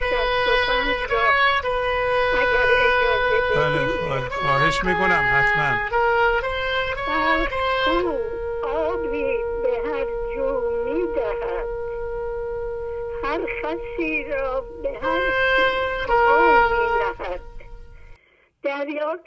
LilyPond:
\new Staff \with { instrumentName = "oboe" } { \time 4/4 \tempo 4 = 112 b'2 cis''4 b'4~ | b'1 | cis''4 gis'2 ais'4 | c''4 cis''4 c''4 ais'4~ |
ais'1~ | ais'1~ | ais'1 | c''2 ais'2 | }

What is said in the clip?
شست و پنج را اگر اجازه بدین بله خواهش می‌کنم حتما. برخ کو آبی به هر جو می‌دهد هر خسی را به هر سو می نهد دریا